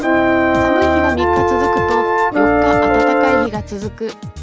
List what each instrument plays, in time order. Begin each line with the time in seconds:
0.00 trombone C4, tuba E4, horn D#5, trumpet G5
1.15 tuba F4, trombone F4, horn A4, trumpet A5
2.31 tuba D4, trombone A4, horn D5, trumpet F5
2.89 horn C5